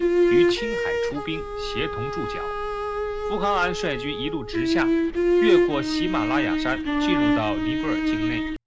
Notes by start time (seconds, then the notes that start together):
0.00 F4
0.57 A#4
1.14 G#4
4.53 E4
5.15 F4
5.70 D#4
6.85 D4
7.41 D#4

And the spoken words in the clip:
于青海出兵，协同驻脚。福康安率军一路直下。越过喜马拉雅山，进入到尼泊尔境内，